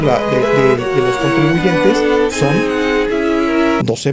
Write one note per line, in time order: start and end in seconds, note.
0.00 0.77 G#3
0.00 0.77 G#4
0.00 0.77 B4
0.00 0.41 D#5
0.41 0.78 E5
0.77 1.54 A#3
0.77 1.16 F#4
0.77 1.54 C#5
0.77 2.31 F#5
1.19 1.55 E4
1.55 2.30 B3
1.55 2.31 D4
1.55 1.94 B4
1.94 2.32 A4
2.30 3.07 C4
2.30 3.08 D#4
2.30 3.46 G#4
2.30 2.68 G#5
2.68 3.07 F#5
3.09 3.81 C#4
3.09 3.81 E4
3.09 3.81 E5
3.46 3.81 A#4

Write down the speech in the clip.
la, de, de, los contribuyentes son 12